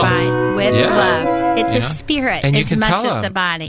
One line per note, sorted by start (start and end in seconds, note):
0.00 0.58 B2
0.00 0.63 F#4
0.07 0.60 D#4
0.07 0.62 B4
0.60 1.19 B3
0.60 1.18 F#4
0.60 1.78 B4
0.60 1.19 D#5
1.20 1.78 C#4
1.20 1.78 E4
1.20 1.79 F5